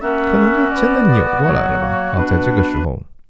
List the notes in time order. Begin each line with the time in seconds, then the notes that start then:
0.00 A#3 C#4 F#4 E5
0.70 B3 D5
1.08 B3
1.45 F#3 C#5
1.79 A#3
2.15 B2 D4 B4